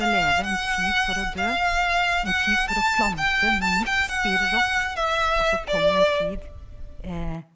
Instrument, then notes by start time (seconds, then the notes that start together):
violin
0.00 F5
0.43 F#5
1.37 F5
2.25 F#5
2.68 A5
3.17 G5
3.61 A5
3.86 G5
4.08 F#5
4.95 E5
5.67 D5